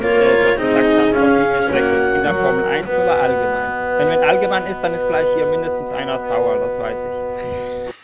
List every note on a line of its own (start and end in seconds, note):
0.00 0.56 A#3
0.00 0.56 F4
0.00 0.57 A#4
0.00 0.59 C#5
0.56 1.11 C4
0.56 1.13 D#4
0.56 1.69 G#4
0.56 1.13 D#5
1.11 1.68 C#4
1.11 2.27 C#4
1.11 1.70 F5
1.69 2.27 A#3
1.69 2.25 F#4
1.69 2.83 F#5
2.26 2.84 F#3
2.26 7.91 F#4
2.26 2.83 A#4
2.83 7.91 B3
2.83 7.91 B4
2.83 7.91 D#5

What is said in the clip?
Äh, du hast gesagt, Sandford Liebestrecke in der Formel 1 oder allgemein? Denn wenn allgemein ist, dann ist gleich hier mindestens einer sauer, das weiß ich.